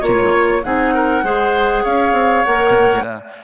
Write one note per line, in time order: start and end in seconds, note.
0.00 0.62 A#3
0.00 0.62 F4
0.00 0.61 C#5
0.00 0.63 C#5
0.63 1.23 C4
0.63 1.23 D#4
0.63 0.93 G#4
0.63 1.84 F#5
0.93 1.24 A#4
1.23 1.84 G#3
1.23 2.44 G#4
1.23 1.83 C5
1.83 2.12 C#4
1.83 3.03 C#5
1.83 2.44 F5
2.12 2.42 C4
2.44 3.03 A#3
2.44 3.03 A#4
2.44 3.03 F#5